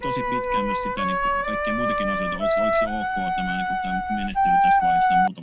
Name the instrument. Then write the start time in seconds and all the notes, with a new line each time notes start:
flute
0.00 B4
0.96 C#5
1.42 D5
2.39 E5
2.86 F#5
4.35 G5
4.80 F#5